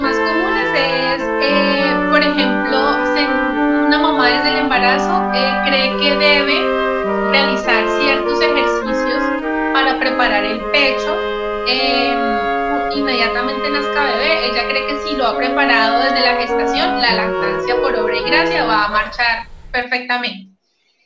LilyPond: <<
  \new Staff \with { instrumentName = "flute" } { \time 4/4 \tempo 4 = 102 c''4 b'4 c''4 d''4 | b'2 a'2 | g'4 d''2 dis''4~ | dis''2 d''4 c''4 |
ais'4 dis''2. | f''2 dis''2~ | dis''2 f''2 | fis''4 cis''4 b'2 | }
  \new Staff \with { instrumentName = "oboe" } { \time 4/4 a'4. gis'8 a'2 | g'2. fis'4 | d'4 g'4 b'4 c''4 | ais'4 c''4 ais'4 gis'4 |
g'4 gis'4 c''2 | cis''2 c''2~ | c''2 cis''2~ | cis''8 b'8 ais'4 b'8 ais'8 gis'4 | }
  \new Staff \with { instrumentName = "clarinet" } { \time 4/4 e'2. d'4~ | d'2.~ d'8 c'8 | b2 g'2~ | g'4 f'2 dis'4~ |
dis'2 gis'2~ | gis'1~ | gis'1 | cis'4 fis'2 e'8 dis'8 | }
  \new Staff \with { instrumentName = "bassoon" } { \time 4/4 a4 e4 a8 g8 fis4 | g8 a8 b8 c'8 d'4 d4 | g2. c'4 | g4 a4 ais4 c'8 cis'8 |
dis'4 c'4 gis2 | cis'4 cis4 gis2~ | gis2 cis'4. b8 | ais8 gis8 fis8 e8 dis4 e4 | }
>>